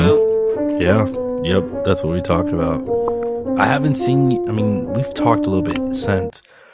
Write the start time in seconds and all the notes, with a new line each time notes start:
0.02 A3
0.55 D4
0.86 C4
1.13 B3
1.72 C#4
2.29 D4
2.56 C4
2.86 A#3
3.44 C4
3.99 F4
4.57 B3
4.86 C#4
5.16 D4
5.72 C4
6.02 A#3